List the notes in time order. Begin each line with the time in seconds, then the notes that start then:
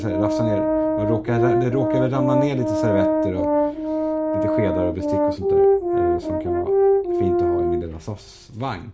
0.00 D#4
1.25 F4
1.69 D#4
2.12 D4
2.50 D#4
3.32 D4
3.73 D#4
4.97 D4
5.40 G4
5.80 F4
6.22 D#4
6.44 F4
6.64 G4
7.03 F4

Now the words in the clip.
så här, rafsa ner. Det råkade, det råkar väl ramla ner lite servetter och lite skedar och bestick och sånt där. Eh, som kan vara fint att ha i min lilla SAS-vagn,